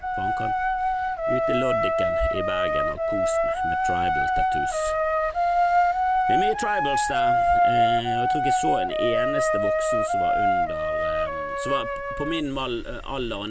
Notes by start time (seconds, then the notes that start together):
0.00 F#5
1.17 E5
2.34 D#5
2.96 E5
3.54 F#5
4.71 D#5
5.33 F5
5.92 F#5
6.53 G#5
7.12 F5
8.01 F#5
8.89 D#5
10.07 F5
10.66 D#5
11.25 C#5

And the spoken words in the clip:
Vannkanten. Ute i Loddiken i Bergen og kost meg med tribal tattoos. Det er mye tribals der, eh, og jeg tror ikke jeg så en eneste voksen som var under eh, så var, På min alder og